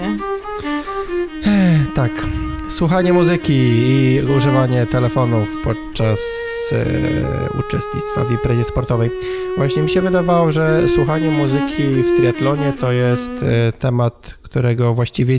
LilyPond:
\new Staff \with { instrumentName = "viola" } { \time 4/4 \tempo 4 = 141 dis'8 g'8 gis'8 d'8 g'8 f'8 dis'4~ | dis'2. f'4 | dis'2 d'4 dis'4~ | dis'2 ais'2 |
dis'4 gis'2.~ | gis'4 fis'2.~ | fis'4 f'4 dis'4 cis'8 dis'8 | f'4 dis'8 cis'8 b2 | }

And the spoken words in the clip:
właśnie. Tak. Słuchanie muzyki i używanie telefonów podczas e, uczestnictwa w imprezie sportowej. Właśnie mi się wydawało, że słuchanie muzyki w triatlonie to jest e, temat, którego właściwie